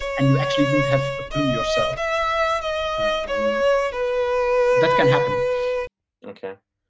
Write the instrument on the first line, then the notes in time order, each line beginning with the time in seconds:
violin
0.00 C#5
1.30 D#5
1.97 E5
2.61 D#5
3.27 C#5
3.91 B4